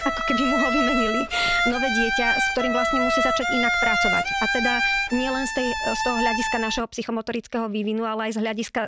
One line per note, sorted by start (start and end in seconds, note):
0.00 1.27 E5
1.30 1.72 F5
1.73 2.57 G5
2.58 3.40 E5
3.40 4.24 F5
4.24 5.09 G5
5.10 6.79 A5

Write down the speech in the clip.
ako keby mu ho vymenili. Nové dieťa, s ktorým vlastne musí začať inak pracovať. A teda nielen z, tej, z toho hľadiska našeho psychomotorického vývinu, ale aj z hľadiska